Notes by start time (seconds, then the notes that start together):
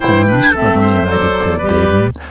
0.00 E3 E4 C5 G5
0.27 D4 B4
0.50 A3 C4 A4 E5
0.81 C5
1.06 F#3 A4 D5
1.57 G3 G4 B4